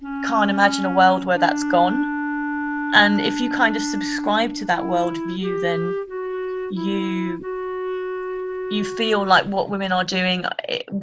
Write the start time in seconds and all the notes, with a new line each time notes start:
0.00 C#4
1.32 D4
4.71 E4
5.40 G4
6.06 F#4
6.72 E4
7.39 F#4